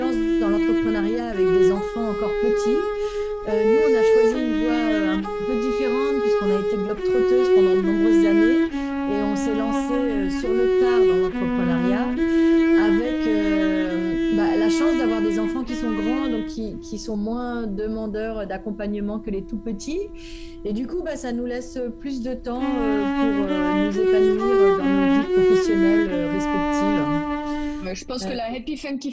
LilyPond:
\new Staff \with { instrumentName = "viola" } { \time 4/4 \tempo 4 = 69 e'4. fis'8 gis'2 | a'4 dis'4 gis'2 | fis'4 e'4 cis'2 | fis'4 b4 e'4 dis'4 |
e'2 dis'4 e'4~ | e'1~ | e'2 cis'4 d'8 fis'8 | g'8 cis'8 fis'8 e'8 d'2 | }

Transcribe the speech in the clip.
lancent dans l'entrepreneuriat avec des enfants encore petits. Euh, nous, on a choisi une voie un peu différente puisqu'on a été globe-trotteuse pendant de nombreuses années et on s'est lancé sur le tard dans l'entrepreneuriat avec bah, la chance d'avoir des enfants qui sont grands, donc qui, qui sont moins demandeurs d'accompagnement que les tout petits. Et du coup, bah, ça nous laisse plus de temps pour nous épanouir dans nos vies professionnelles respectives. Ouais, je pense que la Happy Funky